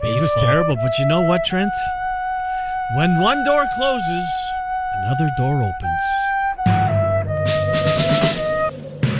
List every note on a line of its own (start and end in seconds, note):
0.00 0.72 D5
0.75 1.47 E5
1.48 5.81 F#5
5.81 6.54 G5
6.56 6.87 F#5
6.87 7.23 E5
7.26 7.97 D#5
7.97 8.34 E5
8.34 8.69 D#5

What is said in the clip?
baseball. It was terrible, but you know what, Trent? When one door closes, another door opens.